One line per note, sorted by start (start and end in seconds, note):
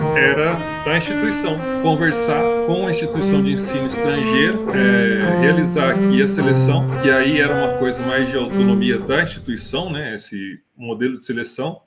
0.00 0.52 D#3
0.56 1.05 D#4
1.05 1.57 D4
1.58 2.09 C4
2.09 3.14 A#3
3.18 3.65 G3
3.65 3.91 C4
3.93 4.15 A#3
4.15 4.67 A3
4.71 5.23 G3
5.25 5.90 F3
5.90 6.41 G3
6.41 6.93 C3
6.94 7.45 C4
7.45 7.97 B3
7.97 8.49 C4
8.49 9.01 G3